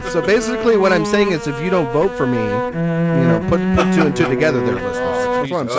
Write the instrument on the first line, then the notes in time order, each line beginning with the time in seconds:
cello
0.00 B3
0.36 A3
0.69 G#3
1.33 A#3
2.05 B3
2.73 E3
3.41 F#3
4.09 B2
4.79 B3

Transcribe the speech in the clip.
So basically, what I'm saying is, if you don't vote for me, you know, put put two and two together, there, listeners. Oh, That's what I'm Jesus.